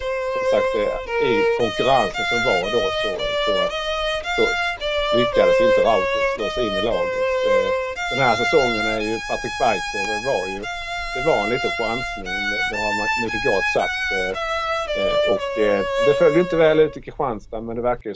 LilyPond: \new Staff \with { instrumentName = "violin" } { \time 4/4 \tempo 4 = 113 c''2 ais'4 dis''4 | f''4 dis''4 d''4 dis''4 | f''4 d''4 c''4 cis''4 | dis''4 c''2 f''4~ |
f''4 gis''2. | f''2. fis''4 | a''4 gis''4 fis''4 e''4 | d''4 cis''2. | }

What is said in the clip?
som sagt eh, i konkurrensen som var då så, så, så lyckades inte Rauter slå sig in i laget. Eh, den här säsongen är ju Patrik Bajkov eh, var ju det var en liten chansning, det har Mikael Gard sagt. Eh, eh, och eh, det följde inte väl ut i Kristianstad men det verkar ju